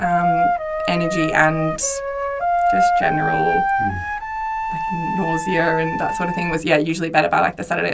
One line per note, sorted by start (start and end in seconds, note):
0.00 0.58 F5
0.58 1.78 D#5
1.80 2.40 C#5
2.40 3.00 F5
3.00 3.89 G5
3.89 4.19 G#5
4.19 6.59 A5